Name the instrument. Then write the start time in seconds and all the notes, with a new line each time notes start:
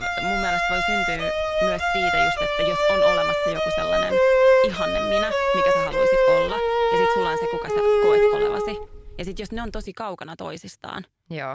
violin
0.00 F5
1.19 D#5
1.79 F5
2.36 D5
3.55 D#5
4.10 C5
4.76 D#5
5.30 C#5
5.92 C5
6.48 A#4
7.66 G#4